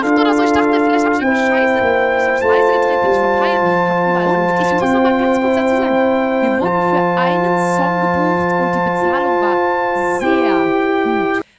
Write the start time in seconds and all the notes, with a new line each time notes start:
0.00 D4 F4 A4 F5
1.20 C4 E4 C5 G5
1.80 A#3
2.41 A3 F4 A5
3.02 G3
3.60 F3
4.80 C4 G5
5.41 E4
6.60 F3 F4 A5
9.01 F4
10.20 E4 G4 G5